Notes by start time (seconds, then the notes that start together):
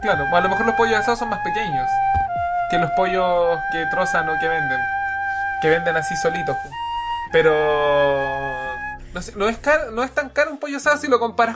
0.00 G5
1.16 G#5
1.70 G5
2.27 F5
3.42 G5
6.70 A#5
7.29 G#5